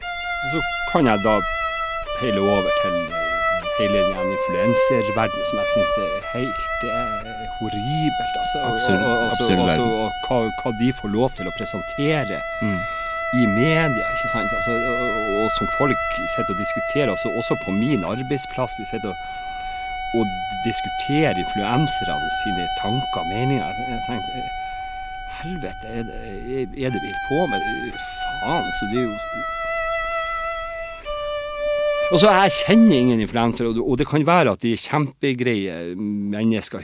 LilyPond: \new Staff \with { instrumentName = "violin" } { \time 4/4 \tempo 4 = 58 f''4 e''4 d''4 e''8 d''8 | c''4 d''4 e''4 fis''4~ | fis''2. e''4~ | e''1~ |
e''4. fis''2~ fis''8~ | fis''1~ | fis''2 g''4 fis''4 | e''2 d''2 | }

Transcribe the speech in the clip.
Og så kan jeg da peile over til eh, hele den influenserverdenen som jeg syns er helt er horribelt. Altså, absolutt. og, og, og, absurd og, hva, hva de får lov til å presentere i media, ikke sant? Altså, og, og, som folk sitter og diskuterer, altså, også på min arbeidsplass. Vi sitter og, og diskuterer influenserne sine tanker og meninger. Jeg, jeg tenkte, Helvete, er det, er- det vi holder på med? Faen, så det er jo og så Jeg kjenner ingen influensere, og det- kan være at de er kjempegreie mennesker,